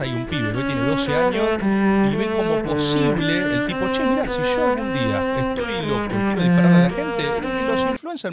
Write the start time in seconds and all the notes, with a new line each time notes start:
0.02 E4
0.30 D4
0.54 C#4
1.06 B3
1.33 A3
1.61 G3
2.12 A3
2.64 D3
3.18 D4
3.70 C4
4.26 B3
4.78 C4
5.59 A#3
5.83 G#3
6.12 G3
6.37 F3
6.89 A#3
7.42 C4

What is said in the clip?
hay un pibe que hoy tiene 12 años y ve como posible el tipo, che, mirá, si yo algún día estoy loco y quiero dispararle a la gente, y los influencers